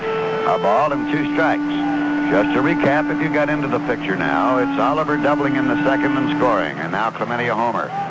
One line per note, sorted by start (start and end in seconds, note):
0.00 0.83 A4
0.87 4.17 D4
4.17 5.00 C#4
5.05 6.69 D4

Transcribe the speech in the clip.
A ball and two strikes. Just to recap, if you got into the picture now, it's Oliver doubling in the second and scoring, and now Clemente a homer.